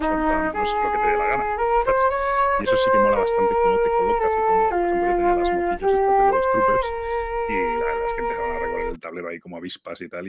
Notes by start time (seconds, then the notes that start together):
0.00 D#4
0.53 G#4
1.57 A#4
1.85 C5
2.10 C#5
2.66 C5
3.15 A#4
4.20 A4
4.71 F4
5.81 G4
6.31 C5
6.82 A#4